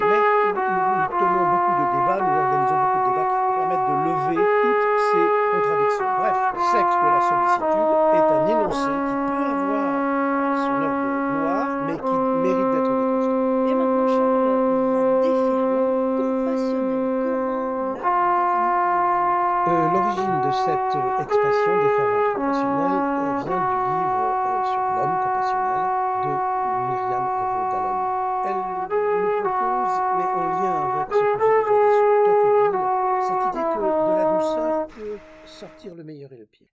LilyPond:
\new Staff \with { instrumentName = "trombone" } { \time 4/4 \tempo 4 = 55 gis'8 fis'8 f'4 fis'2 | gis'4. fis'8 f'4 dis'4 | cis'2. c'4~ | c'1~ |
c'8 f'2 fis'4 gis'8~ | gis'8 cis'4 fis'2~ fis'8~ | fis'2~ fis'8 gis'8 fis'4~ | fis'8 gis'16 a'16 gis'4 fis'8. e'16 dis'4 | }